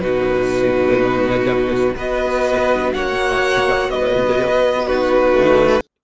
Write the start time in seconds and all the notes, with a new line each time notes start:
0.00 B2 D#4 F#4 B4
1.95 B3 F#4 B4 D#5
2.93 A#3 C#5 F#5
3.88 B3 D#5
3.94 B4
4.86 D#4 F#4 B4
5.32 A3